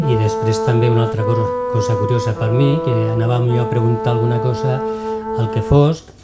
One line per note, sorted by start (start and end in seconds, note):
0.00 1.15 A3
1.16 2.31 B3
2.33 3.47 E3
3.47 5.77 A3